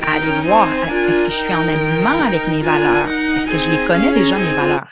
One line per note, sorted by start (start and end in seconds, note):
0.00 0.22 D#4
0.00 0.87 D#4
0.00 0.45 A#4
0.00 0.42 G5
0.24 0.45 C#4
0.42 0.87 C4
0.42 0.87 C5
0.42 1.29 G#5
0.87 1.29 D4
0.87 1.30 F4
0.87 3.47 A#4
1.29 1.72 D#4
1.29 2.60 D#4
1.29 2.60 G5
1.75 2.19 D#3
2.21 2.64 D#4
2.61 3.04 D4
2.61 3.04 F4
2.61 3.06 G#5
3.04 3.91 D#4
3.04 3.48 D#4
3.04 3.46 F#5
3.46 3.90 C4
3.46 4.78 G#4
3.46 3.89 G#5
3.90 4.33 C#4
3.90 4.35 C#4
3.90 4.14 F5
4.14 4.35 A#5
4.35 4.78 C4
4.35 4.57 D#4
4.35 4.78 G#5
4.58 4.78 F4